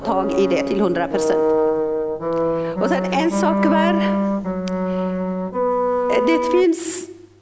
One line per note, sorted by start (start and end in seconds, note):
0.00 1.09 C#3
1.09 2.19 D#3
2.19 2.74 E3
2.74 3.29 F#3
3.29 4.40 G3
4.43 5.52 F#3
5.52 6.63 B3